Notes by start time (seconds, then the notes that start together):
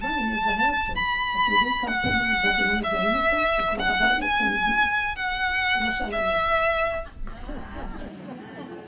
0.00 A5
0.95 B5
1.87 F#5
2.83 E5
3.78 F#5
4.21 G#5
5.15 F#5
6.11 E5